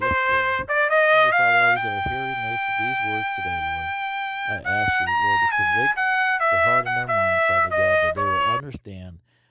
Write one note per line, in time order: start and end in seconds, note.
0.00 0.66 C5
0.68 0.89 D5
0.89 1.32 D#5
1.32 1.75 F5
1.75 4.62 G5
4.63 5.07 F#5
5.07 5.51 A#5
5.51 5.95 G#5
5.96 6.39 F#5
6.39 6.83 E5
6.85 7.07 F#5
7.07 7.70 E5
7.70 8.14 D#5
8.16 8.60 C#5